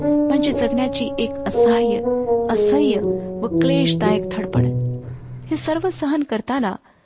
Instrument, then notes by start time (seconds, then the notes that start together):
tuba
0.00 D4
0.53 C#4
1.53 A#3
2.03 B3
2.26 A#3
2.51 G#3
3.01 F#3
3.50 E3
4.02 F#3
4.54 B2